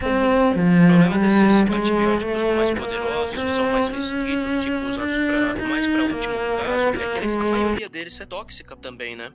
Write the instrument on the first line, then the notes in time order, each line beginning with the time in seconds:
cello
0.01 C4
0.55 F3
1.11 G3
1.68 G#3
2.20 A3
2.78 A#3
3.35 C4
3.90 C#4
4.99 D4
5.59 D#4
6.10 A#3
6.65 B3
6.95 A#3
7.21 G#3